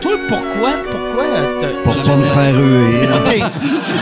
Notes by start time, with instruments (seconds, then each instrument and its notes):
0.00 cello A#3, viola C#4, violin F#4 F#5
0.42 violin E5
0.84 cello B3, viola B3, violin D5
1.69 cello A#3, viola C#4, violin C#5
2.50 viola B3, cello B3, violin D5
2.93 cello A3, viola C#4